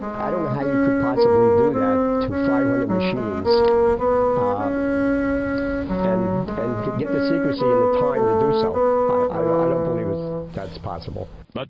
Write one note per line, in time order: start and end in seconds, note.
0.00 0.57 G#3
0.59 1.15 C#4
1.15 1.72 A#3
1.72 2.29 C4
2.29 2.86 C#4
2.88 3.14 F#3
3.14 3.42 G#3
3.43 3.98 A#3
3.98 4.55 B3
4.58 5.86 C#4
5.88 6.45 F#3
6.45 7.02 G#3
7.02 7.57 C#4
7.57 8.13 B3
8.13 8.70 A3
8.72 9.29 B3
9.30 10.45 E3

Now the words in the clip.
I don't know how you could possibly do that to 500 machines. Uh, and and get the secrecy and the time to do so. I, I, I don't believe it's, that's possible. But